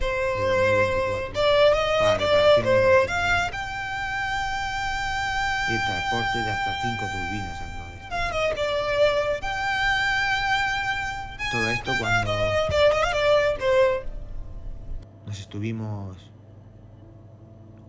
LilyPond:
\new Staff \with { instrumentName = "violin" } { \time 4/4 \tempo 4 = 137 c''2. d''4 | dis''4 d''4 c''4 f''4 | g''1~ | g''1~ |
g''2~ g''8 f''8 dis''8 d''8~ | d''4. g''2~ g''8~ | g''2 gis''4 g''8 f''8 | dis''4 d''8 dis''16 f''16 d''4 c''4 | }